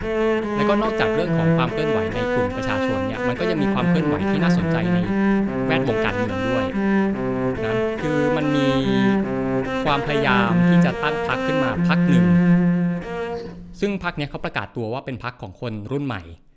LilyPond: \new Staff \with { instrumentName = "cello" } { \time 4/4 \tempo 4 = 143 a4 gis4 a4 e4 | a4 b4 c'4. b8 | a8 g8 f8 d8 g8 f8 e8 f8 | g4 c4 a8 b8 c'4 |
g4 c4 a4 b4 | c'4 g4 c4 c'8 ais8 | a8 g8 f4 ais4 c'4 | f2. ais4 | }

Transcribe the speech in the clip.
แล้วก็นอกจากเรื่องของความเคลื่อนไหวในกลุ่มประชาชนเนี่ยมันก็ยังมีความเคลื่อนไหวที่น่าสนใจในแวดวงการเมืองด้วยนะคือมันมีความพยายามที่จะตั้งพรรคขึ้นมาพรรคหนึ่งซึ่งพรรคเนี้ยเขาประกาศตัวว่าเป็นพรรคของคนรุ่นใหม่